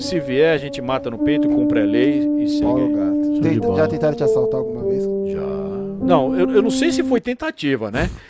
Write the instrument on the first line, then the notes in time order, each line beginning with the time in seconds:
tuba
0.00 C#4
1.17 D4
3.59 A#3
4.18 A3
4.79 G3
6.01 C4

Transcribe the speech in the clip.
Se vier, a gente mata no peito, cumpre a lei e segue. Paulo Gato. Tenta, já tentaram te assaltar alguma vez? Já. Não, eu, eu não sei se foi tentativa, né?